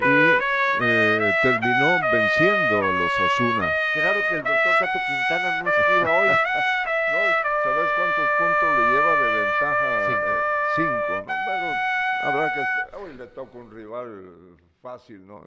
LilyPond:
\new Staff \with { instrumentName = "trumpet" } { \time 4/4 \tempo 4 = 149 b'4 cis''4 dis''4 e''4 | fis''4 dis''2 cis''4~ | cis''4 dis''2 e''4 | fis''2 d''4 e''4 |
fis''4 e''4. d''4.~ | d''1~ | d''1 | fis''1 | }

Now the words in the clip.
y eh, terminó venciendo a los Asuna. Qué raro que el doctor Tato Quintana no escriba hoy. No, ¿sabes cuántos puntos le lleva de ventaja? Cinco. Eh, cinco, ¿no? Pero habrá que esperar. Hoy le toca un rival fácil, ¿no?